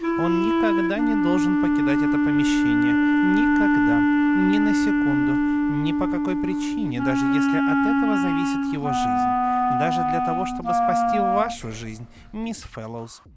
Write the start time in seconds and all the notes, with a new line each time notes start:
0.00 E4
0.94 D4
6.94 C#4
8.80 B3
10.63 A#3